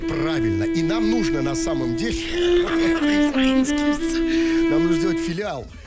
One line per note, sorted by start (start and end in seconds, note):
0.02 2.33 E4
2.33 2.66 F4
2.69 2.99 E4
2.99 3.32 D4
3.32 3.65 C4
3.66 3.99 D4
3.99 5.32 E4